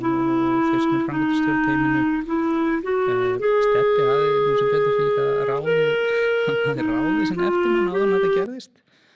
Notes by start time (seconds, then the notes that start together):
0.00 E4
1.09 D#4
2.25 E4
2.83 F#4
3.39 G#4
5.62 A#4
6.75 D#4
7.34 F4
7.90 G4